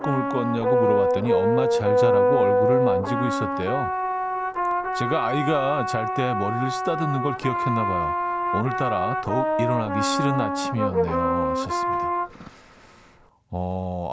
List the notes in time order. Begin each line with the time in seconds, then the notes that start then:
0.00 C#4
0.63 B3
1.24 A#3
1.82 B3
3.05 C#4
3.65 F#4
4.55 F4
4.84 F#4
7.43 F4
8.64 F#4
9.28 D#4
9.86 C#4
10.76 C4
10.91 A#3
11.09 C4
11.68 F4